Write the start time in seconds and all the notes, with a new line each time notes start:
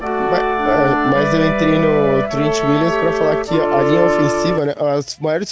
0.00 A3 F#4 D5 F#5
0.57 D4
1.13 G3 B4 E5
2.28 A3 A4 C#5
2.88 G4
3.46 D3 F4 A4 D5